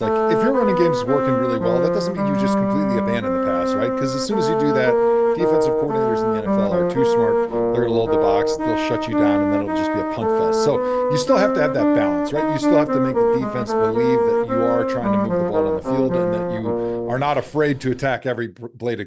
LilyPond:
\new Staff \with { instrumentName = "bassoon" } { \time 4/4 \tempo 4 = 112 a4 b4 c'4 f4 | g2 c'2 | a4 ais4 dis4 a4 | g8 f8 ais4 ais,4 dis4 |
dis'4 d'4 dis'4 a4 | b4 c'4 d'4 dis'8 d'8 | c'8 ais8 gis8 a8 ais4 c'4 | g8 f8 dis8 c8 f4 ais,4 | }